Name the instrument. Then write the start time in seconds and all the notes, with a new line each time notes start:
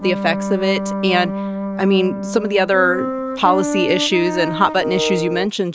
bassoon
0.00 G3
2.70 C4
3.42 D4
4.09 D#4
4.78 D#3